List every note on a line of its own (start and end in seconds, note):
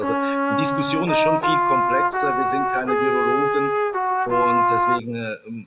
0.01 1.07 C#4
1.07 1.42 D#4
1.42 2.12 F4
2.12 2.84 F#4
2.87 3.93 G#4
3.93 4.29 F#4
4.29 4.99 F4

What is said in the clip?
Also die Diskussion ist schon viel komplexer. Wir sind keine Virologen. Und deswegen äh,